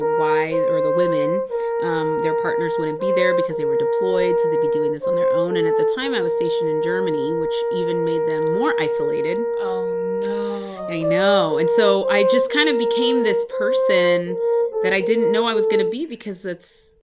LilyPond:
\new Staff \with { instrumentName = "horn" } { \time 4/4 \tempo 4 = 120 ais'4 c''2 ais'4~ | ais'2 c''4 ais'4~ | ais'2 c''4 a'4 | ais'1~ |
ais'1~ | ais'4. dis''8 d''4 ais'4 | c''4 ais'2 c''4~ | c''8 ais'4 a'8 ais'4 a'4 | }